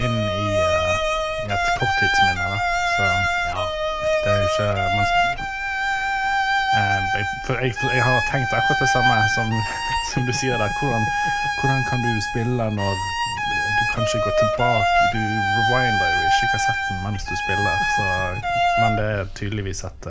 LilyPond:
\new Staff \with { instrumentName = "violin" } { \time 4/4 \tempo 4 = 101 dis''2~ dis''8 f''8 g''4 | f''2 dis''2 | f''4 g''2.~ | g''4 gis''4 g''2 |
ais''4 gis''2.~ | gis''4. ais''4 gis''4 dis''8~ | dis''8 f''4 g''2~ g''8~ | g''4 gis''2 f''4 | }